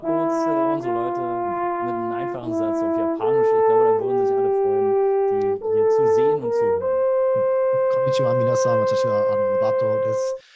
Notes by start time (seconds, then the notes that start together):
0.03 E4
0.80 F4
2.42 E4
3.19 A4
3.99 G4
5.61 A4
6.41 A#4
6.80 C5